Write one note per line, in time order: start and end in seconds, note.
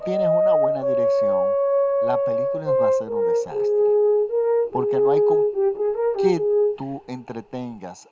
0.00 0.80 D#5
0.80 2.64 C#5
2.64 3.05 C5
3.06 3.47 A#4
3.51 4.29 G#4
4.29 4.70 A#4
4.72 5.53 G#4
5.53 5.74 G4
5.75 5.94 G#4
5.94 6.15 A#4
6.15 6.35 G4
6.35 6.77 G#4